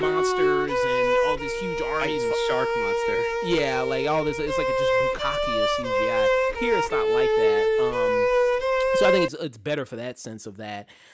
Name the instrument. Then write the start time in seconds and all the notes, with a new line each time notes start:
violin
0.00 F#4
0.68 B4
1.37 A#4
4.46 C5
5.18 D5
5.83 C5
6.55 A#4
6.90 A4
7.92 B4
8.60 C5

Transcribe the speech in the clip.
monsters and all these huge armies, for, shark monster. Yeah, like all this. It's like a just bukkake of CGI. Here it's not like that. Um, so I think it's it's better for that sense of that.